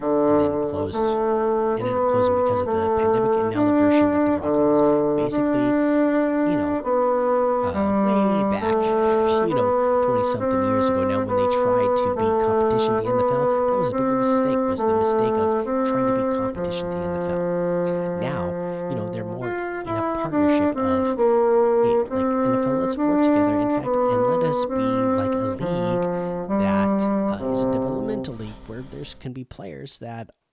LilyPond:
\new Staff \with { instrumentName = "bassoon" } { \time 4/4 \tempo 4 = 68 d4 a4 b4 a4 | d'4 d4 d'4.~ d'16 b16~ | b8. g4 a4 b4 c'16~ | c'8. b4 a4 b4 c'16~ |
c'8. a4 c'4 f4~ f16~ | f2 f'8 e'8 d'8 c'8 | ais4 c'4 d'4 b4 | c'4 f4 g4 c4 | }